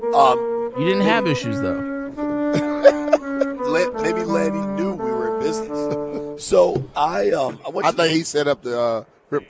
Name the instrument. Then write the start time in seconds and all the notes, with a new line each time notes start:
bassoon
0.00 A#3
0.72 B3
1.40 C#4
2.15 D4
3.20 C#4
3.56 B3
3.92 A3
4.25 G3
4.96 A3
5.66 D3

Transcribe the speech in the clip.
Um, You didn't have issues though. Maybe Landy knew we were in business. So I um I went I to think the- he set up the uh, rip